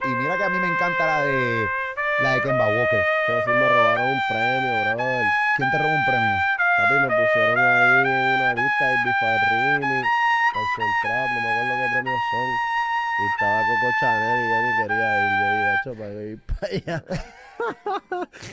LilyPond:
\new Staff \with { instrumentName = "trumpet" } { \time 4/4 \tempo 4 = 121 c''1 | d''4 dis''2 d''4 | g''2 gis''4~ gis''16 g''8.~ | g''4~ g''16 f''4 dis''4 f''8.~ |
f''16 g''4 gis''4 g''4. gis''16~ | gis''16 ais''4 b''8 ais''8 gis''4.~ gis''16~ | gis''16 ais''2~ ais''8. a''4~ | a''2 g''2 | }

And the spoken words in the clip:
Y mira que a mí me encanta la de, la de Kemba Walker. Yo sí me robaron un premio, brother. ¿Quién te robó un premio? Tapi, me pusieron ahí en una lista, Ibiza Rimi, Canción Trap, no me acuerdo qué premios son. Y estaba Coco Chanel y yo ni quería ir. Yo dije, hecho, para ir para allá.